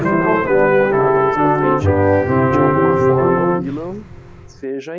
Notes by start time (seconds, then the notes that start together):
0.00 E3 G3 E4 C5
0.21 F#3 A3
0.46 G3 B3 D4 B4
0.69 G4
0.90 C#3 E4 A4
1.34 D3 D4 F#4
1.60 C4
1.80 G2 B3 D4 G4
2.27 C3 C4 E4
2.49 D3 F4
2.73 E3 G4
2.98 C3
3.17 F3 A4
3.40 F4